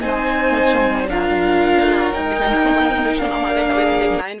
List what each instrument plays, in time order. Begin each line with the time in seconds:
0.00 cello C4, viola D#4, violin C5 G#5
1.08 cello D4, viola F4, violin A#4 F5
2.12 viola D#4, cello D#4, violin G5
3.17 cello A#3, viola D4, violin F5
3.73 violin G#4